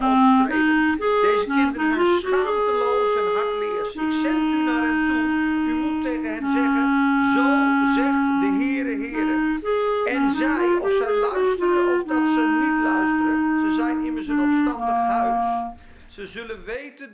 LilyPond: \new Staff \with { instrumentName = "clarinet" } { \time 4/4 \tempo 4 = 122 c'4 dis'4 gis'4 cis'8 dis'8 | f'8 fis'8 gis'2. | dis'1~ | dis'4 cis'2.~ |
cis'2~ cis'8 dis'4 gis'8~ | gis'8 cis'8 dis'8 f'8 g'8 gis'8 fis'8 f'8~ | f'8 dis'2.~ dis'8~ | dis'4 d'4 ais2 | }